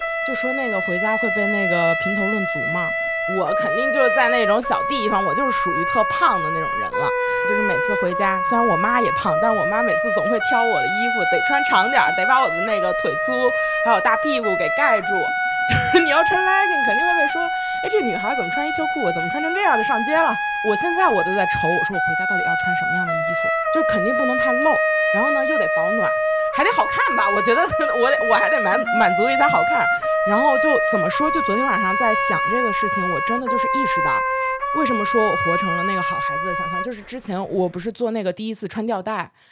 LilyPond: \new Staff \with { instrumentName = "trumpet" } { \time 4/4 \tempo 4 = 52 e''2. dis''4 | cis''2 b'4 cis''4 | dis''4 fis''4.~ fis''16 e''16 dis''4~ | dis''8 e''8 fis''4 gis''4 fis''4~ |
fis''4 gis''2 fis''4 | e''8 dis''2~ dis''8 cis''4 | dis''4 f''4 dis''4 cis''4~ | cis''4 c''4 cis''2 | }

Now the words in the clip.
就说那个回家会被那个评头论足嘛，我肯定就是在那种小地方，我就是属于特胖的那种人了。就是每次回家，虽然我妈也胖，但是我妈每次总会挑我的衣服，得穿长点儿，得把我的那个腿粗还有大屁股给盖住。就是你要穿 legging，肯定会被说，哎，这女孩怎么穿一秋裤，怎么穿成这样就上街了？我现在我都在愁，我说我回家到底要穿什么样的衣服，就肯定不能太露。然后呢又得保暖，还得好看吧？我觉得我得我还得满满足一下好看。然后就怎么说？就昨天晚上在想这个事情，我真的就是意识到。为什么说我活成了那个好孩子的想象？就是之前我不是做那个第一次穿吊带，